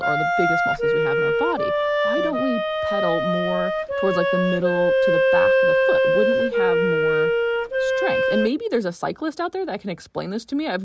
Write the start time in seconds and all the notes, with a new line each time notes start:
0.00 F5
0.78 A#4
1.56 D5
2.31 D#5
3.88 C#5
4.61 C5
6.51 A#4
7.70 C5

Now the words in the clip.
are the biggest muscles we have in our body why don't we pedal more towards like the middle to the back of the foot wouldn't we have more strength and maybe there's a cyclist out there that can explain this to me i've